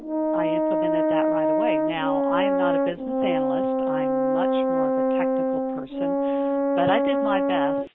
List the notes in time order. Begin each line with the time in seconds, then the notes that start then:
0.00 D#4
1.94 C#4
2.97 C4
5.89 C#4